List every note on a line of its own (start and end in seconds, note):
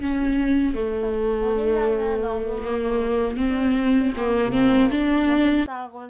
0.00 0.74 C#4
0.74 2.64 A3
2.64 3.37 A#3
3.37 4.13 C4
4.16 4.52 A#3
4.52 4.90 C4
4.91 5.66 D4